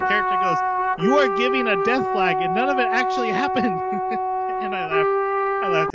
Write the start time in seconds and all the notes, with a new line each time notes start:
0.00 F#4
0.98 G4
1.96 F#4
4.90 G4